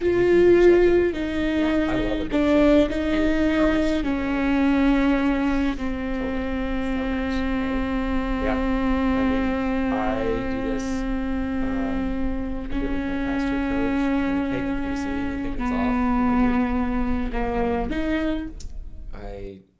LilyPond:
\new Staff \with { instrumentName = "viola" } { \time 4/4 \tempo 4 = 104 f'2 dis'2 | d'4 dis'2 cis'4~ | cis'2 c'2~ | c'1~ |
c'1~ | c'2 cis'2~ | cis'2. b4~ | b2 ais4 dis'4 | }